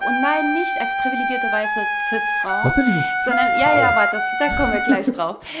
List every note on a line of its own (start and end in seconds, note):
0.00 1.62 G5
1.62 2.45 G#5
2.47 3.30 F#5
3.30 4.13 F5
4.13 4.96 F#5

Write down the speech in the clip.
Und nein, nicht als privilegierte weiße Cis-Frau. Was denn dieses Sondern, Cis-Frau? ja, ja, warte, das, da kommen wir gleich drauf.